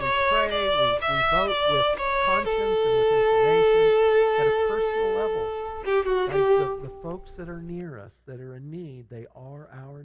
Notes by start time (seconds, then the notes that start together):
0.00 C#5
0.50 D5
1.01 E5
1.47 D5
1.97 C#5
2.44 A4
5.85 G4
6.05 F#4
6.31 G4